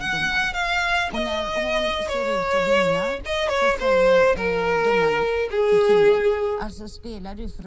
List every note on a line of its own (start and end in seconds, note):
0.00 0.53 F#5
0.53 1.09 F5
1.13 2.08 D#5
2.08 3.20 C#5
3.25 3.48 D#5
3.48 3.76 C#5
3.80 4.36 C5
4.36 5.49 A#4
5.50 6.62 G#4